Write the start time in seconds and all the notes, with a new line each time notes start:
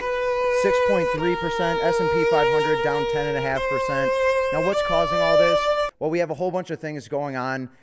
0.00 B4
1.17 A#4
3.55 C5
4.72 D5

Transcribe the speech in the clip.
6.3%. S&P 500 down 10.5%. Now, what's causing all this? Well, we have a whole bunch of things going on.